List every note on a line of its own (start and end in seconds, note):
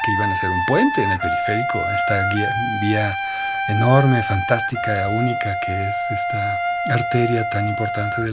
0.00 1.18 A5
1.20 2.35 F5
2.35 4.71 G5
4.74 8.26 F5